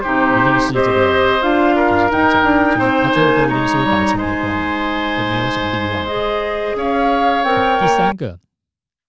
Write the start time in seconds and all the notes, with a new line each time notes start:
0.00 C3 D#4 G4 C5
0.71 C4 G4 C5 D#5
1.41 D4 F4 F5
1.75 A#4
2.11 D#4 G5
2.43 D4
2.78 C4 C5
3.14 A#3 G#5
3.48 G#3 C#5 A#5
3.84 G3
4.15 G#3 C5 G#5
6.06 G#4 D#5
6.75 C#4 C#5 F5
7.43 C4 A#4 G5
7.80 A#3